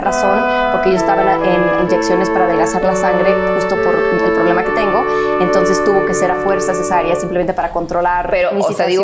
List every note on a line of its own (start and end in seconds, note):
0.00 0.92 G#3
0.00 0.93 B3
0.00 0.94 B4
0.00 1.39 E5
0.93 1.86 E3
0.93 2.77 E4
0.93 1.39 A4
1.39 1.85 G#4
1.39 1.85 D5
1.86 2.78 A3
1.86 7.39 A4
1.86 2.78 C#5
2.78 3.72 F#3
2.78 3.70 F#4
2.78 3.71 D5
3.72 4.65 A3
3.72 4.15 G4
3.72 4.62 C#5
4.15 4.60 E4
4.60 7.42 D3
4.60 7.37 F#4
4.60 7.39 D5